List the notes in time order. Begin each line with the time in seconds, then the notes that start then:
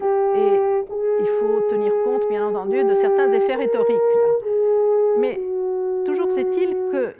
0.00 G4
0.89 G#4
2.64 G4
3.53 A#4
4.42 G#4
5.32 F#4